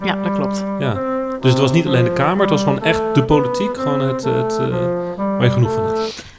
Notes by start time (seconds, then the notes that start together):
0.00 G3
0.92 C4
1.40 C3
1.85 F3
2.36 G3
2.79 A3
3.28 B3
3.75 C4
4.22 A3
4.70 F3
5.16 G3
5.62 A3